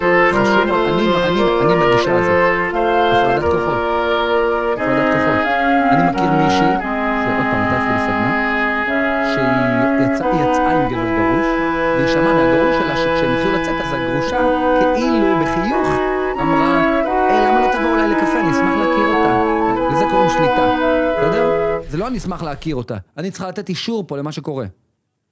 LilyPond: <<
  \new Staff \with { instrumentName = "flute" } { \time 4/4 \tempo 4 = 88 c''2 d''4 c''4 | f''4 d''2 dis''4 | f''4 fis''4 dis''2~ | dis''4 e''2 fis''4 |
gis''1~ | gis''4 fis''4 gis''2 | ais''8 e''8 fis''4 gis''2 | fis''8 gis''16 a''16 gis''4 fis''8 e''4. | }
  \new Staff \with { instrumentName = "oboe" } { \time 4/4 a'8 ais'8 c''4. ais'8 a'4 | c''4 ais'2 gis'4~ | gis'4 ais'4 gis'2~ | gis'2. b'4~ |
b'1~ | b'1 | cis''4 b'2 cis''4~ | cis''4 b'2. | }
  \new Staff \with { instrumentName = "clarinet" } { \time 4/4 f'1~ | f'2. dis'4 | cis'8 c'8 cis'4 c'2~ | c'4 cis'2 dis'4 |
e'1~ | e'4 dis'4 e'4 fis'4 | e'4 fis'4 e'2~ | e'2 dis'4 gis'4 | }
  \new Staff \with { instrumentName = "bassoon" } { \time 4/4 f8 g8 a8 f8 ais4 f4 | a4 ais2 c'4 | cis'4 fis4 gis2~ | gis4 cis4 cis'4 b4 |
e'4 e2.~ | e4 b4 e'4 dis'4 | cis'4 dis'4 e'8 dis'8 cis'8 b8 | a4 b2 e4 | }
>>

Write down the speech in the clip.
חשוב מאוד, אני, אני, אני בגישה הזאת. הפרדת כוחות. הפרדת כוחות. אני מכיר מישהי, שעוד פעם, הייתה אצלי בסדנה, שהיא יצא, יצאה עם גבר גרוש, והיא שמעה מהגרוש שלה שכשהם התחילו לצאת, אז הגרושה, כאילו בחיוך, אמרה, אה, למה לא תבוא אולי לקפה, אני אשמח להכיר אותה. לזה קוראים שליטה, בסדר? זה לא אני אשמח להכיר אותה, אני צריכה לתת אישור פה למה שקורה.